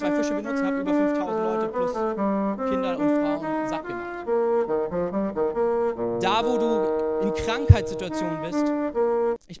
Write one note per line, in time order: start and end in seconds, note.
0.00 0.42 D4
0.43 0.84 C#4
0.84 1.26 D4
1.26 1.68 A3
1.72 1.93 B3
1.93 2.14 A3
2.16 2.56 G3
2.56 2.96 C4
2.96 3.39 D4
3.41 3.83 D#4
3.83 4.25 F4
4.25 4.67 A#3
4.67 4.88 D#3
4.90 5.11 F3
5.11 5.32 G3
5.34 5.53 D#3
5.53 5.95 A#3
5.95 6.37 A#2
6.38 8.08 D#3
8.08 8.50 D#4
8.50 8.93 D4
8.93 9.36 A#3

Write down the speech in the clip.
zwei Fische benutzt und habe über 5000 Leute plus Kinder und Frauen satt gemacht. Da, wo du in Krankheitssituationen bist, ich